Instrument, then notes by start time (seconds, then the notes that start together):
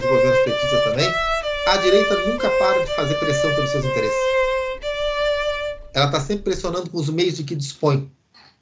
violin
0.00 C5
0.46 D5
0.99 E5
1.42 D5
2.38 C5
2.87 D5
3.82 C5
4.82 D5